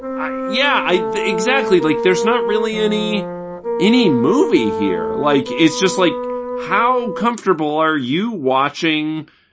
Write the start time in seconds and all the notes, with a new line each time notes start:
0.00 C4
0.89 A3
1.78 A#3
2.71 F3
3.62 A#3
4.52 A3
5.43 B3